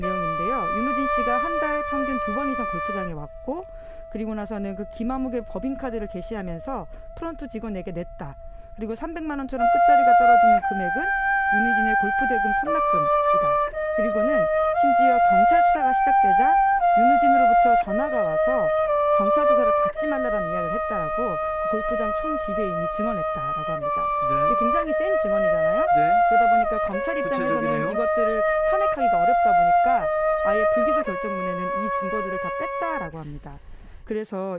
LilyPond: \new Staff \with { instrumentName = "flute" } { \time 4/4 \tempo 4 = 58 d''2. e''4~ | e''1~ | e''4~ e''16 f''4 g''4.~ g''16~ | g''16 d''4 dis''4 f''4 g''8.~ |
g''16 f''4 dis''4 d''4 dis''8.~ | dis''2. d''4 | dis''4 f''8. dis''16 cis''4 dis''4 | f''4 dis''4 cis''2 | }